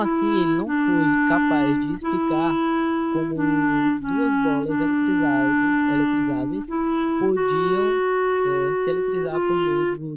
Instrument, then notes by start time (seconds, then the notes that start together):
clarinet
0.00 E4
0.65 D4
2.01 E4
3.34 D4
3.99 C#4
4.65 D4
6.67 E4
7.32 F#4
9.29 F4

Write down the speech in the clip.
assim, ele não foi capaz de explicar como duas bolas eletrizadas, eletrizáveis podiam é, se eletrizar por meio do,